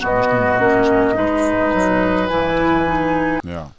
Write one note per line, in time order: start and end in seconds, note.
0.00 0.57 B3
0.00 0.59 B3
0.00 1.13 F#4
0.00 2.27 D#5
0.58 1.15 A#3
0.58 1.13 C#4
1.13 1.73 G#3
1.13 2.27 D#4
1.13 3.40 B4
1.73 2.29 F#3
2.27 3.40 E3
2.27 2.85 E4
2.27 3.40 G#5
2.85 3.40 D#4